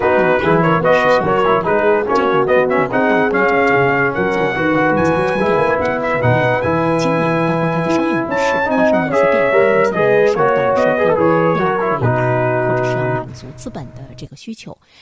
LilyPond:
<<
  \new Staff \with { instrumentName = "trumpet" } { \time 4/4 \tempo 4 = 145 b'4. cis''8 dis''4 cis''4 | b'4 cis''4 dis''8 e''8 fis''4 | f''2 fis''2 | gis''2 fis''8 e''8 fis''4 |
gis''1 | a''4 gis''8 fis''8 e''2 | dis''4 cis''4 dis''4 cis''4~ | cis''4 b'2. | }
  \new Staff \with { instrumentName = "horn" } { \time 4/4 fis'4 gis'8 ais'8 b'4 ais'4 | gis'4 fis'2 gis'4~ | gis'2 ais'4 b'4~ | b'1~ |
b'1 | cis''4 dis''4 cis''2 | b'4 cis''4. b'4. | ais'4 fis'2. | }
  \new Staff \with { instrumentName = "trombone" } { \time 4/4 dis'4 e'4 fis'4. e'8 | dis'4 cis'4 b8 cis'8 dis'4 | cis'2. fis'4~ | fis'4 e'2 dis'4 |
e'1~ | e'4 dis'4 gis'4 ais'4 | gis'4 fis'4. gis'16 a'16 gis'4 | fis'8 e'8 dis'2. | }
  \new Staff \with { instrumentName = "tuba" } { \time 4/4 b4 e4 b4 fis4 | gis4 ais4 b4 c'4 | cis'4 cis4 fis4 dis4 | e8 fis8 gis8 ais8 b4 b,4 |
e2. e'4 | cis'4 c'4 cis'4 g4 | gis4 ais4 b4 e4 | fis4 b,2. | }
>>